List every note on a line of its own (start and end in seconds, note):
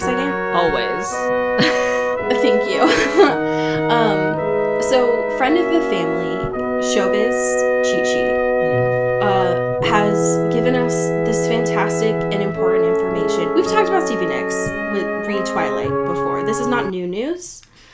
0.00 1.09 F#3
0.00 2.17 F#4
0.00 1.10 A#4
0.00 1.09 C#5
1.09 2.18 B3
1.09 3.28 B4
1.09 2.16 D#5
2.16 3.25 G#3
2.16 2.69 B3
2.16 3.25 E5
2.69 3.24 C#4
3.25 4.35 D#3
3.25 5.46 D#4
3.25 4.34 A#4
3.25 4.36 F#5
4.34 5.43 G#3
4.34 5.43 B4
4.34 6.52 E5
5.43 6.52 A#3
5.43 6.55 C#4
5.43 9.80 F#4
6.52 8.71 B3
6.52 12.54 B3
6.52 9.79 D#5
8.71 9.80 B2
9.80 12.54 E3
9.80 12.53 G#4
9.80 13.65 E5
12.54 13.08 A3
12.54 15.26 C#4
12.54 14.71 A4
13.10 13.65 G#3
13.65 14.73 F#3
13.65 15.83 D#5
14.71 15.82 G#3
14.71 16.90 G#4
15.30 15.83 C4
15.83 16.90 C#3
15.83 16.90 C#4
15.83 16.90 C#5